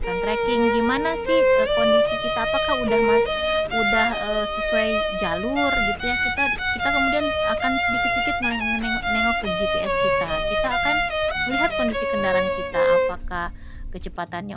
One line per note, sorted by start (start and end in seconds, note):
0.02 1.25 A#4
1.25 1.66 C5
1.66 2.06 D5
2.06 2.87 D#5
2.87 3.25 A#4
3.25 3.66 D#5
3.70 4.11 F5
4.11 5.55 D#5
5.55 5.96 F5
5.99 6.36 F#5
6.36 6.57 G#5
6.58 6.78 F#5
6.78 7.19 F5
7.19 7.59 D#5
7.59 8.42 F5
8.42 8.51 G#5
8.51 8.59 A#5
8.59 8.80 G#5
8.82 9.02 F#5
9.02 9.43 F5
9.44 9.85 D#5
9.85 10.26 C#5
10.27 10.68 D#5
10.70 11.10 F5
11.10 11.30 D#5
11.30 11.51 F#5
11.51 11.70 F5
11.70 11.90 D#5
11.92 12.72 C#5
12.72 13.13 C5